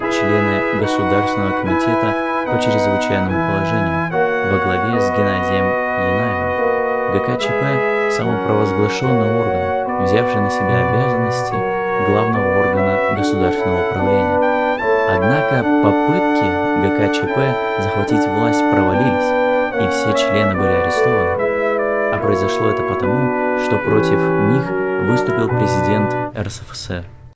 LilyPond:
<<
  \new Staff \with { instrumentName = "trumpet" } { \time 4/4 \tempo 4 = 73 e''4 fis''4 gis''4 fis''4 | gis''4 fis''4 dis''2~ | dis''4 e''4 fis''2 | d''2 cis''4 d''8 e''8 |
fis''4. g''8 a''8 g''8 fis''4~ | fis''4 g''4 fis''4 g''4 | fis''8 e''8 d''4 e''8 d''8 cis''4 | b'2 ais'4 b'4 | }
  \new Staff \with { instrumentName = "horn" } { \time 4/4 b'1~ | b'4 cis''4 b'2~ | b'2 ais'4 cis''4 | b'2 ais'4 b'4 |
a'4 b'4 cis''4 a'4~ | a'2. b'4 | cis''4 b'2 fis'4~ | fis'4 g'4 fis'2 | }
  \new Staff \with { instrumentName = "trombone" } { \time 4/4 gis'4 fis'4 e'4 dis'4 | e'4 fis'2.~ | fis'4 gis'4 cis'4 fis'4~ | fis'1~ |
fis'8 e'8 d'4 e'4 d'4~ | d'4 e'4 d'2 | cis'4 fis'4 e'2 | d'4 cis'4. d'16 e'16 d'4 | }
  \new Staff \with { instrumentName = "tuba" } { \time 4/4 e'4 dis'4 e'4 b4 | e4 ais4 b2 | ais4 gis4 fis4 ais4 | b4 b,4 fis4 b8 cis'8 |
d'8 cis'8 b4 a4 d'4~ | d'4 cis'4 d'4 b4 | ais4 b8 a8 gis4 ais4 | b4 e4 fis4 b,4 | }
>>